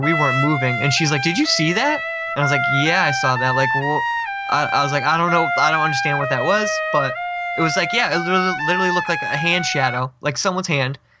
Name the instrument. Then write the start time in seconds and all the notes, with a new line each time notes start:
trumpet
0.02 E5
0.48 F5
0.96 G5
1.44 E5
2.40 F5
2.84 G5
3.34 A5
3.81 A#5
4.25 G5
5.26 F5
5.73 G5
6.19 D#5
7.14 F5
8.11 F#5
8.58 A5
9.06 G#5
9.52 F#5